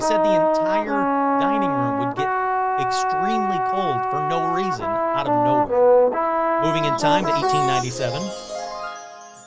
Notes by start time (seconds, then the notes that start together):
0.00 D#4
0.86 C#4
2.16 F#4
4.81 E4
5.25 D4
5.67 B3
6.13 E4
7.00 D4
7.23 E4
7.42 F#4